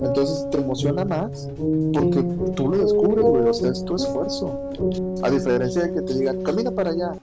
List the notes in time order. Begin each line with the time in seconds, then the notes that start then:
0.00 C#4
0.79 C#3
1.58 D#3
1.98 F3
2.39 F#3
2.79 G#3
3.20 A#3
3.59 F#3
3.97 C#4
4.79 F#3